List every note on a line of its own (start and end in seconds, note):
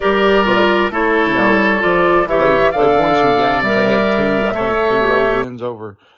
0.00 0.90 G3
0.00 0.44 G4
0.00 0.91 A#4
0.00 0.91 D5
0.44 0.90 F4
0.90 1.35 A3
0.90 1.79 E4
0.90 2.28 A4
0.90 1.82 C#5
1.37 1.82 G3
1.79 2.26 F3
1.79 2.24 F4
1.79 2.28 D5
2.26 2.71 E3
2.26 2.73 G4
2.26 2.71 C#5
2.26 2.71 E5
2.71 3.61 D3
2.71 3.65 A4
2.71 4.53 D5
2.71 3.62 F5
3.61 4.52 G3
3.61 4.54 A#4
3.61 5.44 E5
4.53 5.44 A3
4.53 5.00 A4
4.53 5.44 C#5
5.00 5.44 G4